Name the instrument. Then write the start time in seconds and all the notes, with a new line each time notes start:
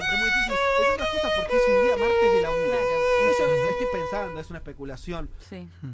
violin
0.00 F#5
0.48 C#5
0.98 D#5
1.48 B4
1.96 A#4
2.44 B4